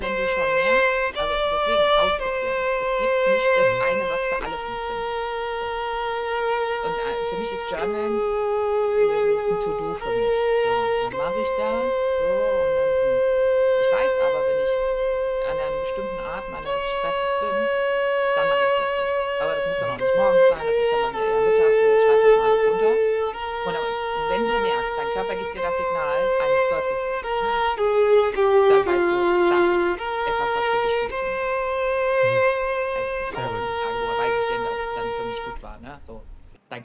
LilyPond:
\new Staff \with { instrumentName = "violin" } { \time 4/4 \tempo 4 = 54 c''4 d''4 c''2 | ais'2. gis'4~ | gis'4 ais'4 c''2~ | c''2. cis''4~ |
cis''2 c''8 ais'8 a'4~ | a'4 ais'2 c''4~ | c''8 ais'8 gis'8 g'8 f'4 ais'4 | c''2 ais'2 | }